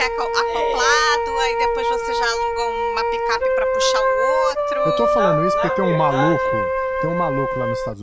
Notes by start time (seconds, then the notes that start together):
0.00 A#4
3.40 C5
4.54 D5
5.67 C5